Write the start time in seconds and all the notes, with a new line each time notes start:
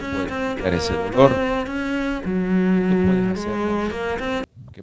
0.00 C#4
0.29 C4
0.59 A#3
1.12 C4
1.66 C#4
2.25 F#3
3.35 G#3
3.90 A#3
4.19 C4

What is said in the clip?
puedes quitar ese dolor y tú puedes hacernos que